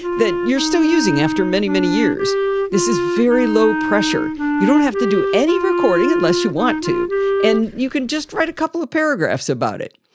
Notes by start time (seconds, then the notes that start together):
0.00 F4
0.52 D#4
1.63 D4
2.15 G4
2.69 F4
3.27 D#4
4.35 D4
4.91 G4
5.44 F4
6.54 D#4
6.81 F4
7.07 G4